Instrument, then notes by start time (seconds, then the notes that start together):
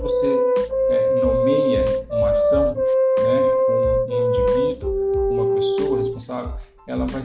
horn
0.00 B4
0.69 C5
2.09 D5
2.75 C5
4.08 B4
4.82 G4